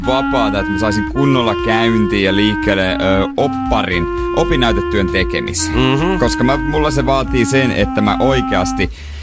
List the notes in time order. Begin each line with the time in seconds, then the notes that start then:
0.02 C#4
0.56 D#4
1.12 F4
2.22 D#4
2.78 C#4
3.33 C4
3.89 F4
5.55 D#4
7.21 C#4
7.79 C4